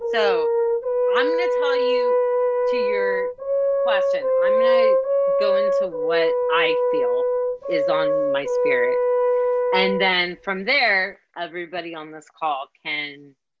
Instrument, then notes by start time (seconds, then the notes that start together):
horn
0.00 A#4
0.82 B4
3.38 C#5
4.21 C5
5.03 C#5
5.90 B4
7.62 C#5
8.44 B4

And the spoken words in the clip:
So I'm going to tell you to your question, I'm going to go into what I feel is on my spirit. And then from there, everybody on this call can